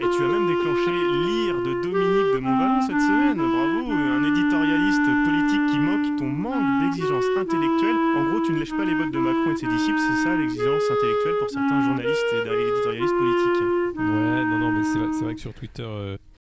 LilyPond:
\new Staff \with { instrumentName = "clarinet" } { \time 4/4 \tempo 4 = 125 f'1 | g'4 c'4 d'4 e'4 | d'1~ | d'4. cis'4 fis'4 e'8~ |
e'2 dis'4 e'4 | dis'2 gis'2 | cis'4 ais'4 gis'4 f'4~ | f'4 dis'2. | }